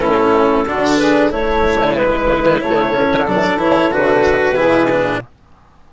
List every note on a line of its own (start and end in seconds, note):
0.00 0.66 A3
0.00 0.64 C#4
0.00 0.65 E4
0.00 0.97 A4
0.66 1.31 D3
0.66 1.30 D4
0.66 0.99 F#4
0.97 1.31 G#4
0.97 1.29 B4
1.30 1.95 A3
1.30 3.25 E4
1.30 1.95 A4
1.30 1.96 C#5
1.95 2.60 G#3
1.95 2.61 B4
2.61 2.92 A3
2.61 4.54 A4
2.61 3.26 C#5
2.92 3.24 C#4
3.27 3.56 F#3
3.27 3.58 D4
3.27 3.59 D5
3.56 3.88 E3
3.56 3.90 E4
3.56 3.93 C#5
3.90 4.53 D3
3.90 4.55 F#4
3.90 5.21 B4
4.53 5.18 E3
4.53 4.87 E4
4.53 5.19 G#4
4.90 5.21 D4